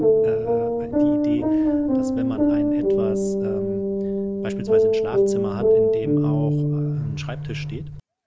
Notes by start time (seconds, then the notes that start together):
0.00 A3
0.45 A#3
0.92 D4
1.41 D#4
1.65 D4
1.88 C4
2.37 D4
2.82 G3
4.67 A3
5.12 G3
5.61 A3
6.04 D3